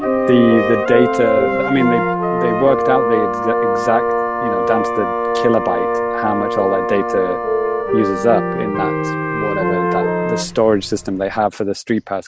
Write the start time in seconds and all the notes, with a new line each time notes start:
0.00 C4 G4 C5 D#5
0.47 A#3
0.85 A3 C4 F5
1.36 G3
1.74 F3 F4 A#4
2.18 A4 D#5
2.65 A#3 A#4 D5
7.43 A3
7.86 G3 G4
8.27 F3
8.73 D#3 C5
9.58 F3 F4 A4
10.03 D#4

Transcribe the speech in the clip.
the the data. I mean, they they worked out the exact you know down to the kilobyte how much all that data uses up in that whatever that the storage system they have for the street pass.